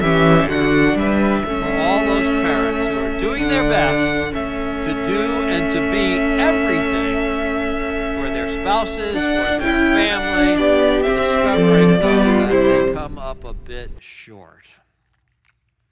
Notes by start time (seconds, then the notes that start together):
0.00 E3 C#4 G4 E5
0.46 D3 D4 F#4 F#5
0.95 G3 B4 E5
1.45 A3 C#4 A4
3.36 D3 D4 F#5
4.30 A3 C#4 E5
9.12 D4 F#5
9.59 C#4 E4 G5
10.08 D4 F#5
10.55 B3 G4 D5
11.02 C4 E5
11.52 F3 A4 D5
12.00 G3 B3 G4
12.26 F4
12.47 C3 G3 E4 C5